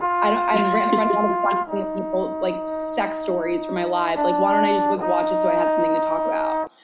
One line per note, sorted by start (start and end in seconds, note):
0.00 1.67 F4
1.67 4.14 D#4
4.14 4.98 D4
5.00 6.67 D#4